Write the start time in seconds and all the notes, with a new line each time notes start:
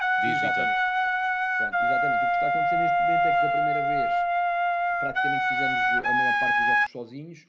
0.00 F#5
1.71 F5
5.14 F#5
6.03 G#5